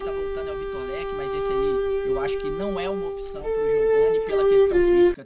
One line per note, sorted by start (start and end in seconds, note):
0.00 3.41 G4
3.43 4.29 A4
4.29 4.71 G4
4.71 5.14 F4